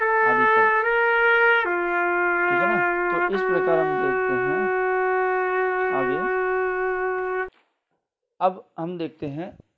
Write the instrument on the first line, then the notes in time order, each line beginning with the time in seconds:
trumpet
0.00 A4
0.83 A#4
1.65 F4
3.33 F#4